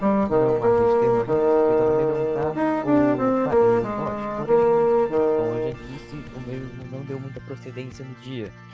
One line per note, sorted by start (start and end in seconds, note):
0.00 0.28 G3
0.28 0.60 D#3
0.61 1.24 A#3
1.26 2.53 D#3
2.55 2.85 D#4
2.85 3.17 D4
3.17 3.49 C4
3.50 3.82 A#3
3.82 4.46 G#3
4.46 5.09 A#3
5.09 5.72 D#3